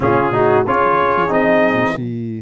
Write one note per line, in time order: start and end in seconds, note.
0.00 0.64 C#3
0.00 0.32 C#4
0.00 0.33 F4
0.00 0.67 G#4
0.32 0.65 D#4
0.32 0.63 F#4
0.63 1.30 C#4
0.63 1.28 F4
0.63 1.94 G#4
0.63 1.32 C#5
1.28 1.96 C4
1.28 1.93 D#4
1.28 1.96 D#5